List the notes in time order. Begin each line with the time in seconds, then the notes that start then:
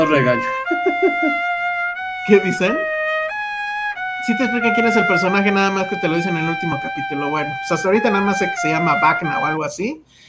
0.00 C5
0.65 F5
1.95 F#5
2.66 D#5
3.28 G#5
3.95 F#5
4.61 F5
5.26 G5
7.93 G#5
8.25 G5
8.56 F5
9.23 G5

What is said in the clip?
nos regaña. ¿Qué dicen? Sí te explican quién es el personaje, nada más que te lo dicen en el último capítulo. Bueno, pues hasta ahorita nada más sé que se llama Vacna o algo así.